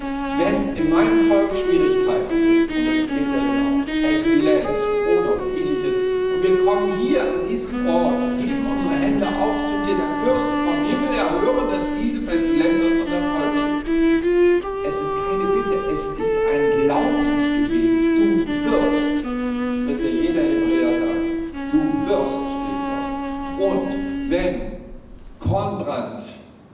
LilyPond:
\new Staff \with { instrumentName = "viola" } { \time 4/4 \tempo 4 = 78 cis'4 e'4 fis'4 e'8 dis'8 | cis'4 dis'8 e'16 fis'16 gis'4 fis'4~ | fis'2 b4 cis'4 | d'1 |
e'4 d'4 e'8 f'8 g'4~ | g'4 a'4 d'4 e'4 | d'4 b4 e'2 | cis'1 | }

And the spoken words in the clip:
Wenn in meinem Volk Schwierigkeiten sind, und das zählt er denn auch, Pestilenz, Corona oder ähnliches, und wir kommen hier an diesen Ort und heben unsere Hände auf zu dir, dann wirst du vom Himmel erhören, dass diese Pestilenz aus unserem Volk geht. Es ist keine Bitte, es ist ein Glaubensgebet. Du wirst, wird dir jeder Hebräer sagen. Du wirst steht dort. Und wenn Kornbrand,